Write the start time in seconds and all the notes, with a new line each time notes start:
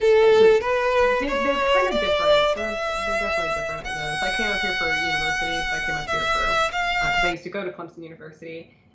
0.00 A4
0.61 B4
1.28 C#5
1.91 D5
2.56 E5
3.84 F#5
6.07 E5
6.72 F5